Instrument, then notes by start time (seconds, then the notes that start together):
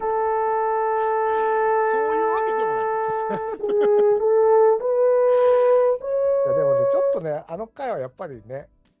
horn
0.00 A4
3.59 G#4
4.19 A4
4.79 B4
6.00 C#5